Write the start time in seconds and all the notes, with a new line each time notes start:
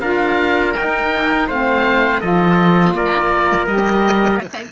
0.00 D4 F4 A#4 F5
0.75 D#4 G5
1.47 A3 C4 C5 F5
2.20 F3 F4 A4 D#5
2.94 A#3 A#4 D5
3.66 G3 G4 D#5